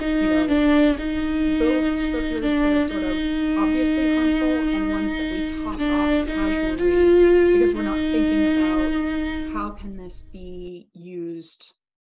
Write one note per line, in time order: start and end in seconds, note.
0.00 0.48 D#4
0.48 0.96 D4
0.98 2.41 D#4
2.41 2.89 D4
2.89 5.78 D#4
5.78 6.26 D4
6.27 6.76 D#4
6.78 7.74 F4
7.74 9.68 D#4